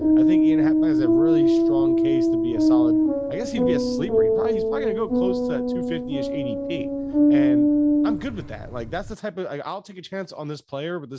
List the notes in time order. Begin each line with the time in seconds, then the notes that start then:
0.00 D#4
1.01 E4
2.54 D#4
3.05 C#4
3.56 B3
4.08 A3
5.09 B3
6.10 C#4
7.12 D4